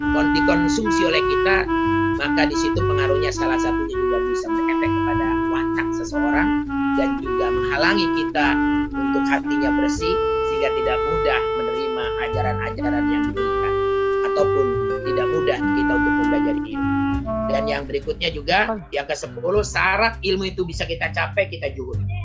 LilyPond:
\new Staff \with { instrumentName = "clarinet" } { \time 4/4 \tempo 4 = 108 d'4. e'8 fis'4 e'4 | d'8 e'8 fis'4 e'4 fis'4 | e'2. d'4 | cis'4 fis'4 e'4 d'4 |
cis'4 d'4 a'2~ | a'2. d'4 | g'2. fis'4 | d'2 cis'4 a4 | }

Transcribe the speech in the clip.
dikonsumsi oleh kita, maka di situ pengaruhnya salah satunya juga bisa berefek kepada watak seseorang dan juga menghalangi kita untuk hatinya bersih sehingga tidak mudah menerima ajaran-ajaran yang diberikan ataupun tidak mudah kita untuk mempelajari ilmu. Dan yang berikutnya juga yang ke-10 syarat ilmu itu bisa kita capai kita juhud.